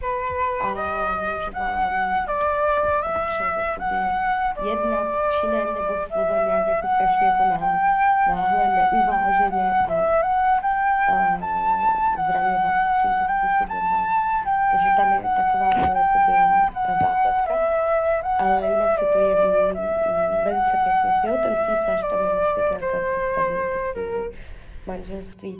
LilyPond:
\new Staff \with { instrumentName = "flute" } { \time 4/4 \tempo 4 = 79 b'4 dis''4 fis''4 d''4 | e''4 fis''4 d''2 | e''4 fis''4 g''4 fis''4 | g''8 fis''8 e''8 fis''8 g''4 a''4 |
fis''4. g''8 a''4 g''4 | fis''4 g''4 fis''4 e''4 | fis''8 e''8 d''4 e''4 fis''4 | e''4 d''4 c''4. ais'8 | }